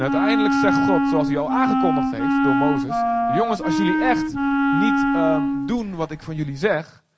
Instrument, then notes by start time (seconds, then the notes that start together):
clarinet
0.00 C#4
1.44 C4
2.15 C#4
2.86 A#3
3.58 D#4
4.31 C#4